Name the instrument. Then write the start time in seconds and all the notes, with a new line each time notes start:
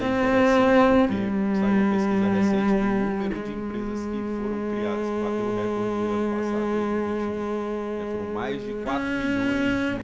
cello
0.00 C4
1.09 G3
3.33 G#3
8.86 C#4